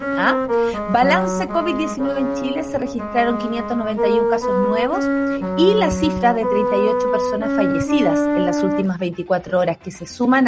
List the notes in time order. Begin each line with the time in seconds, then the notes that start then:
0.00 C#4
0.23 C4
0.48 A#3
0.72 G#3
1.00 F#3
1.47 G#3
1.96 C#3
2.97 G#3
3.96 A#3
4.39 B3
4.90 C#4
5.40 F#3
6.40 B3
7.38 C#4
7.86 D4